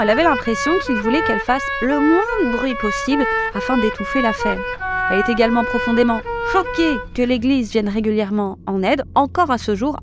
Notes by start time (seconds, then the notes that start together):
0.00 A4
0.21 B4
0.44 C#5
0.85 B4
1.03 A4
1.47 C#5
1.89 A4
2.26 B4
2.68 C#5
3.09 A4
3.54 B4
3.97 C#5
4.38 A#4
4.55 B4
4.79 F#4
5.40 B4
6.24 A#4
6.63 B4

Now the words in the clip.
Elle avait l'impression qu'il voulait qu'elle fasse le moins de bruit possible afin d'étouffer l'affaire. Elle est également profondément choquée que l'Église vienne régulièrement en aide, encore à ce jour,